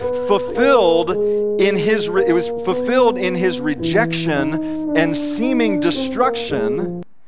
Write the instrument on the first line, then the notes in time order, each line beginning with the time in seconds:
tuba
0.00 B3
0.54 A#3
1.09 G#3
2.15 A#3
2.69 B3
3.79 E3
4.35 D#4
4.87 D4
5.41 D#4
5.66 D4
5.95 C4
6.21 A#3
6.49 G#3
6.76 F3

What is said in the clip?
fulfilled in his re- it was fulfilled in his rejection and seeming destruction